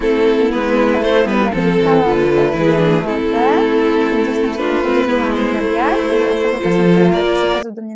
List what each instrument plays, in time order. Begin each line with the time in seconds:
0.00 cello A3, viola C4, violin E4 A4
0.51 cello G#3, viola B3, violin B4
1.01 viola A3, cello A3, violin C5
1.24 cello G3, viola B3, violin B4
1.50 cello F3, viola C4, violin A4
1.80 cello E3
2.05 cello D3, viola F4, violin B4
2.52 cello E3, viola E4, violin G#4
2.76 viola D4
3.05 cello A3, viola C4, violin E4 A4
4.55 viola D4, violin F4 B4
4.83 viola C4
5.07 cello G#3, viola B3, violin E4
5.34 violin C5
5.58 cello A3, viola A3
6.58 viola F4, violin A4
6.64 cello F3
7.12 cello A#3, violin A#4 D5